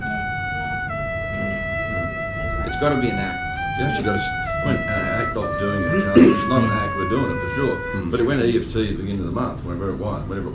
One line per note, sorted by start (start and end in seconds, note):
0.00 0.89 F#5
0.89 2.67 E5
2.67 3.56 F#5
3.56 4.01 G5
4.03 4.46 F#5
4.46 5.35 E5
5.41 6.26 D5
6.26 7.15 C#5
7.15 8.05 B4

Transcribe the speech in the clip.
Yeah. Mm. So. It's got to be an act. You actually Yeah. got to, I mean, an act of doing it. You know, it's not an act. We're doing it for sure. Mm. But it went EFT at the beginning of the month, whenever it was, whenever it